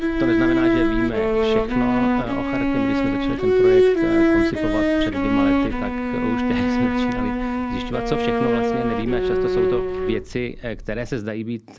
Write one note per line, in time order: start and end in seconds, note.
0.00 1.12 E4
1.12 1.68 A3
1.68 2.25 B3
2.27 3.38 C#4
3.38 3.95 F#4
3.95 4.51 E4
4.54 5.11 D#4
5.13 5.69 C#4
5.70 7.92 B3
7.92 9.06 A#3
9.06 10.19 F#3